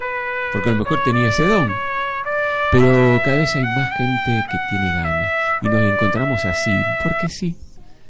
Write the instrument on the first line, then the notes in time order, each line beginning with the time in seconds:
trumpet
0.00 B4
0.84 C#5
1.12 D5
1.68 C#5
2.25 D5
2.79 E5
3.63 F#5
3.90 G5
4.47 F#5
5.03 E5
5.64 D5
6.15 E5